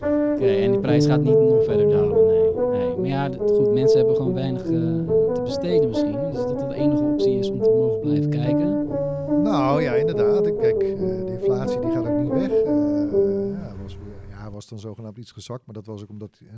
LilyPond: \new Staff \with { instrumentName = "tuba" } { \time 4/4 \tempo 4 = 142 d'4 g4 d4 a4 | gis4 a4 b4 fis4 | gis4 a4 fis4 e4 | a8 b8 cis'8 a8 d'8 cis'8 b8 cis'8 |
d'4 g4 a4 d4 | d'4 cis'4 d'4 b8 a8 | gis4 a8 g8 fis4 g8 b8 | e'8 d'8 c'8 a8 d'4 g4 | }